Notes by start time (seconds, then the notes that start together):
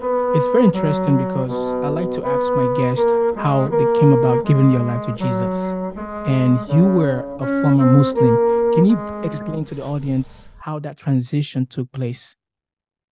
0.00 B3
0.72 F#3
1.46 B2
2.22 B3
2.95 A#3
3.35 G#3
3.69 A#3
4.42 G#3
5.19 F#3
5.95 G#3
6.66 C#3
7.39 C#4
7.78 C4
8.14 A#3
8.87 G#3